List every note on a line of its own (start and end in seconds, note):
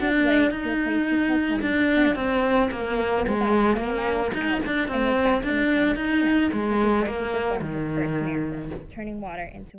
0.00 0.51 D4
0.51 1.60 D#4
1.61 2.15 D4
2.15 2.70 C4
2.71 3.26 A#3
3.27 3.77 G#3
3.77 4.31 A#3
4.33 4.61 D#4
4.66 4.88 D4
4.88 5.42 C4
5.43 5.96 D4
5.96 6.50 D#4
6.52 7.06 G#3
7.06 7.60 A#3
7.61 8.70 D#3